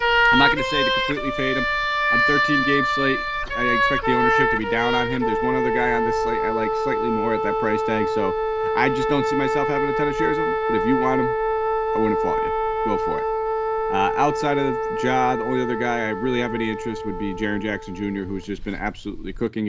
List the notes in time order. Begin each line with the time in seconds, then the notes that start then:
0.00 A#4
0.55 C5
1.15 D5
3.49 C#5
4.02 A4
4.62 A#4
5.20 A4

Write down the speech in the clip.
I'm not going to say to completely fade him. On 13 game slate, I expect the ownership to be down on him. There's one other guy on this slate I like slightly more at that price tag, so I just don't see myself having a ton of shares of him. But if you want him, I wouldn't fault you. Go for it. Uh, outside of Ja, the only other guy I really have any interest would be Jaren Jackson Jr., who's just been absolutely cooking.